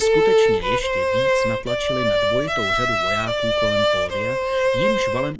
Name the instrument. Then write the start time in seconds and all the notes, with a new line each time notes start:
violin
0.00 A4
0.61 B4
0.81 C5
1.66 D5
2.47 E5
3.26 D5
4.09 C5